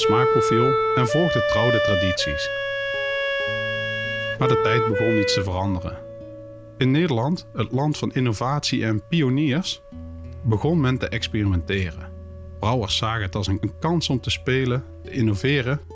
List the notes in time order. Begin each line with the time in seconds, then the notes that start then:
0.00 A4
1.09 D5
2.19 C#5
4.39 A4
4.91 B4
5.44 C#5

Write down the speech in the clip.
smaakprofiel en volgde trouw de tradities. Maar de tijd begon iets te veranderen. In Nederland, het land van innovatie en pioniers, begon men te experimenteren. Brouwers zagen het als een kans om te spelen, te innoveren